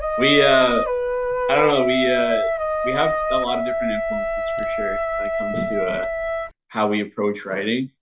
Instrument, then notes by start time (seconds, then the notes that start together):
flute
0.00 D#5
0.86 B4
1.73 E5
2.58 D#5
3.45 E5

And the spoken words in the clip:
We uh I don't know, we uh we have a lot of different influences for sure when it comes to uh how we approach writing.